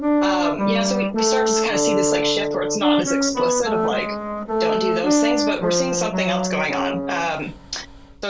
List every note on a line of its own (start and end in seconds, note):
0.00 0.56 D4
0.57 1.12 G3
1.14 1.68 A3
1.68 2.79 D3
2.79 3.04 D4
3.04 3.32 C#4
3.34 3.62 B3
3.64 3.91 A3
3.91 4.46 G#3
4.47 5.02 A3
5.02 5.58 D4
5.60 6.11 F3
6.11 6.67 F#3
6.68 7.23 C#3